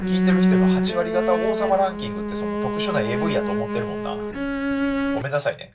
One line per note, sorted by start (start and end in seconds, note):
0.00 0.87 F#3
0.87 1.73 A3
1.73 4.34 G#3
4.34 5.21 C#4